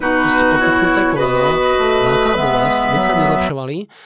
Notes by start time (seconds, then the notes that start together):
0.00 B2 D#4 F#4 B4
0.59 E4 C#5
1.14 B3 F#4 B4 D#5
1.78 A3
2.36 G#3 B3 E5
2.94 F#3